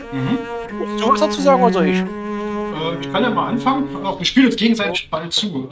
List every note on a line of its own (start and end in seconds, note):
0.00 0.69 A#3
0.70 1.37 G#3
1.37 2.06 F#3
2.06 2.75 G#3
2.77 4.15 C#3